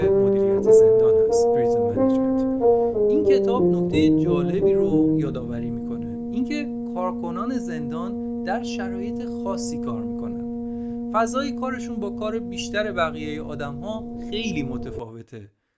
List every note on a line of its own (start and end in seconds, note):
0.00 0.62 G3
0.65 1.29 A3
1.29 1.94 A#3
1.96 2.60 C4
2.60 2.93 A#3
2.93 3.23 G#3
3.23 3.56 G3
3.58 3.91 F3
3.92 4.24 D#3
4.24 4.57 F3
4.60 4.89 G3
4.89 5.21 D#3
5.21 14.99 A#3